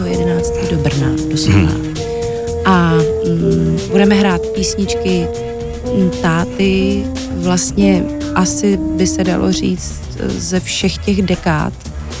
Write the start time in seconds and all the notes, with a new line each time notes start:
0.04 A#3
0.97 D#3
1.96 A#3
2.88 A3
3.40 G3
3.88 A3
4.85 A#3
5.82 B3
6.78 C4
7.78 D4
8.71 D#4